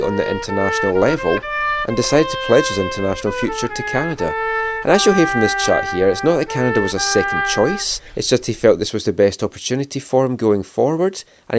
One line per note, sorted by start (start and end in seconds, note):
0.00 0.46 A#4
0.47 0.93 A4
0.93 1.16 A#4
1.17 1.40 C5
1.41 1.88 D5
1.88 3.25 C5
3.25 3.47 B4
3.47 3.69 A4
3.69 4.15 G#4
4.17 4.86 A4
4.86 6.47 G4
6.47 6.93 A4
6.95 7.88 G4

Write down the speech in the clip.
on the international level and decided to pledge his international future to Canada. And as you'll hear from this chat here, it's not that Canada was a second choice, it's just he felt this was the best opportunity for him going forward, and